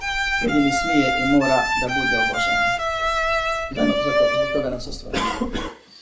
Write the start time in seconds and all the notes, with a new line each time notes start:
0.00 G5
0.48 F5
1.40 A5
1.88 G5
2.33 F5
2.79 E5
3.76 D5